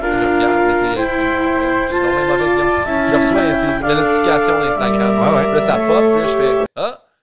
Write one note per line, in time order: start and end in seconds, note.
0.00 0.95 D4
0.00 0.97 F4
0.00 0.95 A#4
0.00 0.96 F5
0.95 1.90 E4
0.95 1.91 E4
0.95 2.38 C5
0.95 1.91 G5
1.91 2.86 F4
1.91 2.85 F4
1.91 3.34 A5
2.38 2.85 D5
2.85 3.81 C#4
2.85 3.82 E4
2.85 3.80 E5
3.34 3.82 G5
3.81 4.76 D4
3.81 4.78 A4
3.81 5.72 D5
3.81 4.76 F5
4.76 5.71 G3
4.76 5.73 A#4
4.76 6.66 E5
5.72 6.66 A3
5.72 6.21 A4
5.72 6.66 C#5
6.21 6.66 G4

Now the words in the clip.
Puis là, je regarde, mais c'est, euh, mon. Voyons, je suis non même mauvais, Guillaume. Je reçois la notification d'Instagram. Ouais, ouais. Puis là, ça pop. Puis là, je fais Ah,